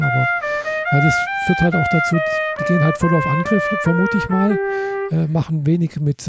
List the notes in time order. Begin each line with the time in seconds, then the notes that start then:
0.00 F5
0.41 D5
0.64 D#5
0.85 F5
1.26 G5
1.71 F5
2.12 D#5
2.56 D5
3.01 C5
3.44 D5
3.85 A#4
4.29 A4
4.49 G4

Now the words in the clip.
Aber ja, das führt halt auch dazu, die gehen halt voll auf Angriff, vermute ich mal, äh, machen wenig mit